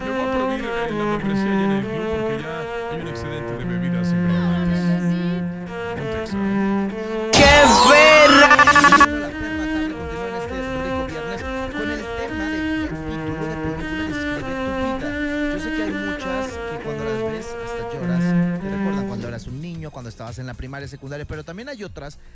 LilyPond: \new Staff \with { instrumentName = "cello" } { \time 4/4 \tempo 4 = 100 c'4 ais8 gis8 g4 a4 | ais4 ais,4 f2~ | f4. ais8 a8 g4 a8~ | a8 b4 c'4 d'4 dis'8~ |
dis'8 ais4 c'4 ais8 c'8 d'8 | ais8 dis'4 dis4. dis'8 d'8 | c'4 d'4 dis'8 d'8 c'8 ais8 | a4 ais4 f4 g4 | }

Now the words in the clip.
Le voy a prohibir eh, la membresía allá en el club porque ya hay un excedente de bebidas No lo embriagantes. necesito. La perra tarde continúa en este rico viernes con el tema de qué título de película describe tu vida. Yo sé que hay muchas que cuando las ves hasta lloras, te recuerdan cuando eras un niño, cuando estabas en la primaria, secundaria, pero también hay otras